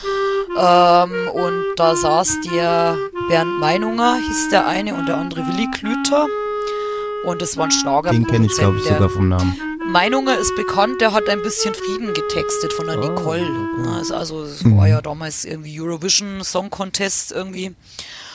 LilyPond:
\new Staff \with { instrumentName = "clarinet" } { \time 4/4 \tempo 4 = 135 g'4 f'4. ais'8 g'4 | f'4 dis'8 f'8 g'4 f'4~ | f'4 dis'2 cis'4 | c'4 cis'4 gis'2~ |
gis'4 cis'4 dis'8 e'8 fis'4~ | fis'4 cis'8 dis'8 e'8 gis'8 fis'4~ | fis'4 gis'4 a'8 fis'8 gis'4~ | gis'2 e'2 | }